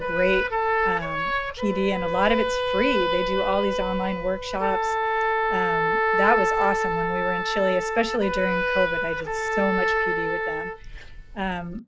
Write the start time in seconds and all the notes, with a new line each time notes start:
0.00 B4
0.50 A4
1.01 C#5
1.57 B4
4.60 A4
8.20 B4
9.25 A4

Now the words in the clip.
great um, PD, and a lot of it's free. They do all these online workshops. Um, that was awesome when we were in Chile, especially during COVID. I did so much PD with them. Um,